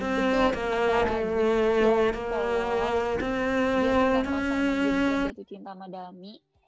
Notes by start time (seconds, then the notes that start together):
0.00 C4
0.53 A#3
1.09 A3
2.13 A#3
3.20 C4
4.24 C#4